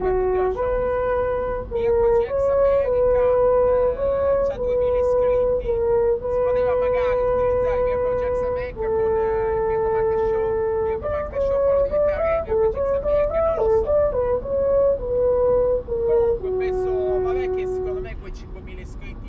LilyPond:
\new Staff \with { instrumentName = "horn" } { \time 4/4 \tempo 4 = 106 fis'4 b'2 ais'4 | cis''4 b'2 cis''4 | b'2 ais'4 b'4~ | b'2.~ b'8 a'8~ |
a'2.~ a'8 d''8 | cis''4 d''8 e''8 a'8 cis''8 d''8 e''8 | a'8 d''8 b'8 cis''4 b'4. | ais'4 fis'2. | }